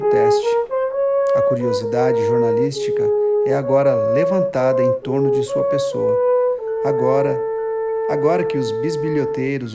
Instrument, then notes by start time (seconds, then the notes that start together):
horn
0.00 G#4
0.42 A#4
0.69 C5
0.91 C#5
1.59 B4
1.81 A#4
2.72 G#4
3.61 C#5
4.54 C5
5.02 G#4
5.46 C#5
5.91 B4
6.58 A4